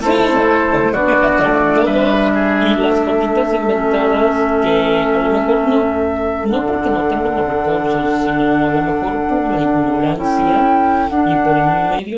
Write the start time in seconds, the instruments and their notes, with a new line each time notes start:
0.00 bassoon A3, clarinet E4, oboe A4, flute C5
0.92 bassoon B3, clarinet D4, oboe F#4, flute D5
1.42 bassoon A3
1.85 bassoon G3, oboe B4, flute E5
2.33 oboe G#4
2.77 bassoon A3, oboe A4
3.70 clarinet C#4
6.48 bassoon D3, clarinet D4, flute F#5
9.27 bassoon D4
10.16 bassoon C#4, clarinet E4, flute G5
11.08 bassoon D4, clarinet D4, flute F#5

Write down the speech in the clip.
Sí. a a todo a mundo. todos y las jotitas inventadas que a lo mejor no no porque no tengan los recursos sino a lo mejor por la ignorancia y por el medio